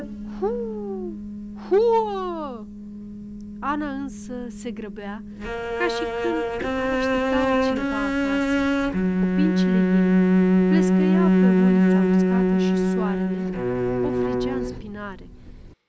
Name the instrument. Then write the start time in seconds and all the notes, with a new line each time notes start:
cello
0.00 G#3
5.44 A#3
6.62 C4
7.76 C#4
8.93 F#3
13.56 B2